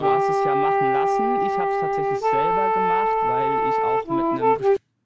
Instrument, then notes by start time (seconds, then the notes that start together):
saxophone
0.00 G4
2.20 A4
4.04 E4
4.39 A4
4.58 G4